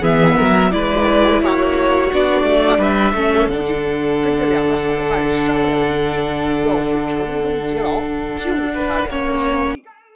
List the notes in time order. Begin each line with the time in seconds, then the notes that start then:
0.00 E3 B3 G#4 E5
0.36 F#3 A#4
0.71 G#3 E4 B4 D5
1.41 A#3 F#4 C#5
2.12 B3 D4 D5
2.43 A3
2.78 G3 B4 E5
3.12 A3 C#4 A4
3.47 D3 D4 F#5
8.37 D4
8.74 B4
9.07 A#3 C#4 C#5